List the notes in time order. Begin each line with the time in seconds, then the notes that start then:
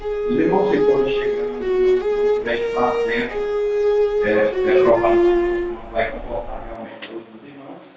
0.00 G#4
1.61 F#4
2.00 G#4
2.45 A#4
3.30 G#4
4.52 F#4
4.94 F4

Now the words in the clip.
Os irmãos que forem chegando, não, não tiver espaço dentro, é, é provável que não, não vai comportar realmente.